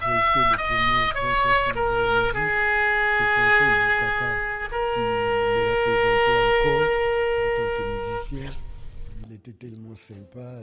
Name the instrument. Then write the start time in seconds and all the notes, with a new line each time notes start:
oboe
0.00 E5
0.57 D#5
1.14 C#5
1.75 A#4
2.33 G#4
4.71 A#4